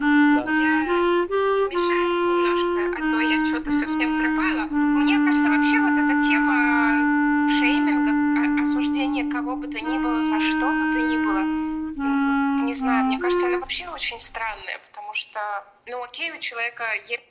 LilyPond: \new Staff \with { instrumentName = "clarinet" } { \time 4/4 \tempo 4 = 141 d'4 dis'4 f'4 g'4 | f'2. dis'4~ | dis'8 d'8 dis'2 d'4~ | d'1~ |
d'1~ | d'2. dis'4~ | dis'1 | cis'2 c'4 f'4 | }